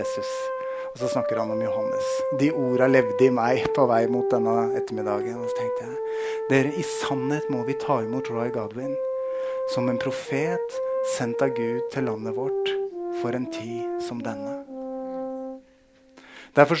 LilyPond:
\new Staff \with { instrumentName = "horn" } { \time 4/4 \tempo 4 = 123 c''2 d''4 c''4~ | c''4 b'2 a'4 | g'2 fis'4 b'4 | a'1~ |
a'2 c''2~ | c''4 ais'4 c''4 ais'4~ | ais'8 a'8 g'4. f'4 e'8 | f'4 cis'4 c'2 | }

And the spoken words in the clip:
Jesus. Og så snakker han om Johannes. De orda levde i meg på vei mot denne ettermiddagen. Og så tenkte jeg dere, i sannhet må vi ta imot Roy Godwin som en profet sendt av Gud til landet vårt for en tid som denne. Derfor